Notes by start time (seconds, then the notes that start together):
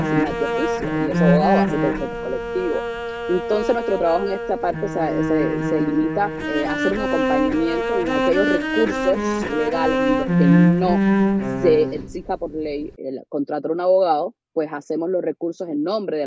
0.00 D#3
0.27 A#3
0.83 D#3
1.13 F3
1.40 G3
1.68 D#3
1.96 A#3
4.73 D#3
6.40 D#4
6.66 D4
6.96 C4
7.53 A#3
8.07 C4
8.33 D4
8.61 D#4
8.90 C4
9.14 G#3
9.47 A#3
9.72 C4
10.27 F3
10.87 G3
11.39 C3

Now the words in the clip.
a asignar de oficio y ese abogado va a ser de bufetes colectivos. Entonces, nuestro trabajo en esta parte se, se, limita eh, a hacer un acompañamiento en aquellos recursos legales en los que no se exija por ley el contratar un abogado, pues hacemos los recursos en nombre de